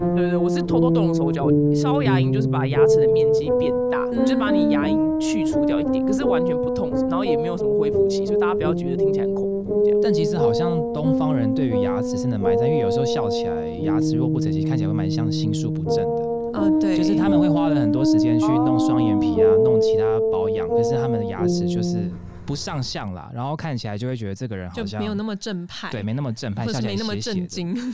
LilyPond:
\new Staff \with { instrumentName = "tuba" } { \time 4/4 \tempo 4 = 87 f4 e4 d4 c4 | a4 b4 c'8 d'8 dis'4 | d'8 c'8 b4 c'8 ais8 gis8 g8 | gis8 f8 g4 gis4 ais4 |
c'4 b4 ais2 | dis2. ais4 | dis'4 d'4 dis'2 | a2 ais4 f4 | }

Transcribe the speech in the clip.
对对，我是偷偷动手脚，烧牙龈就是把牙齿的面积变大，就把你牙龈去除掉一点，可是完全不痛，然后也没有什么恢复期，所以大家不要觉得听起来很恐怖这样。但其实好像东方人对于牙齿真的埋在，因为有时候笑起来牙齿若不整齐，看起来会蛮像心术不正的。哦，对，就是他们会花了很多时间去弄双眼皮啊，弄其他保养，可是他们的牙齿就是。不上相啦，然后看起来就会觉得这个人好像没有那么正派，对，没那么正派，或者没那么正经，